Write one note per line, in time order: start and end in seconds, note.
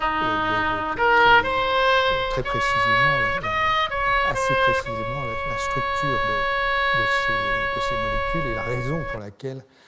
0.00 0.97 D#4
0.97 1.43 A#4
1.43 2.40 C5
2.44 3.41 C#5
3.42 3.90 D#5
3.90 4.34 C#5
4.34 4.82 C5
4.84 9.18 C#5